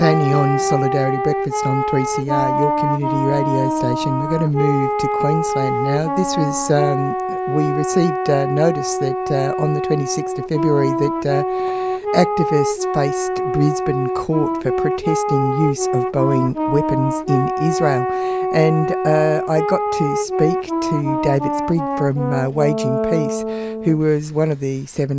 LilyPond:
\new Staff \with { instrumentName = "saxophone" } { \time 4/4 \tempo 4 = 80 g'2 gis'4 d'4 | dis'2 gis'2 | cis'4 fis'2.~ | fis'2 e'4 fis'4 |
gis'4 fis'2 e'8 fis'8 | gis'4 fis'8 e'8 dis'4 fis'4~ | fis'2 gis'4 fis'8 e'8 | dis'8 d'8 cis'8 b8 a2 | }